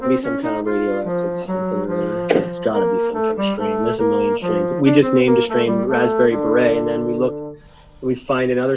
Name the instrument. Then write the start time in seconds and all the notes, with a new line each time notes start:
bassoon
0.00 C4
0.22 C#4
0.42 D#4
0.65 F4
1.04 F3
1.47 F#3
1.87 F3
2.72 A#3
3.13 A3
3.36 G3
3.58 A3
3.97 A#3
4.41 F3
4.84 D4
5.01 C4
5.26 A#3
5.49 A3
5.66 G3
5.88 A3
6.29 D3